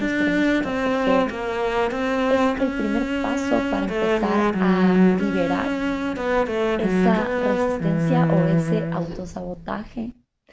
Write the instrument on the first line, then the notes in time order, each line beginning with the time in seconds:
cello
0.00 D4
0.63 C4
1.30 A#3
1.91 C4
2.58 C#4
3.88 A3
4.21 G#3
4.54 F#3
5.18 C#4
6.16 B3
6.46 A3
6.82 F#3
7.16 B3
7.80 E3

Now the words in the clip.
nos queremos proteger es el primer paso para empezar a liberar esa resistencia o ese autosabotaje